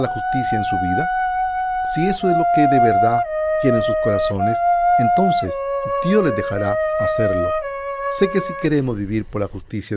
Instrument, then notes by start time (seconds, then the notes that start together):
flute
0.00 F#5
2.19 F5
3.23 D#5
4.37 F5
5.44 C#5
6.53 D#5
7.61 C#5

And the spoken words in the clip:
la justicia en su vida? Si eso es lo que de verdad quieren sus corazones, entonces Dios les dejará hacerlo. Sé que si queremos vivir por la justicia